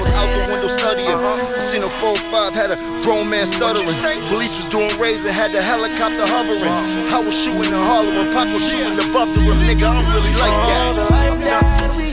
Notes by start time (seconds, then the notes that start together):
0.00 B3
1.99 E4
4.99 D#4
10.01 E4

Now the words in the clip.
was out the window studying. I seen a 4-5, had a grown man stuttering. Police was doing raids and had the helicopter hovering. I was shooting in Harlem Pac was shooting above the rim. Nigga, I'm really like Oh, that. the life that we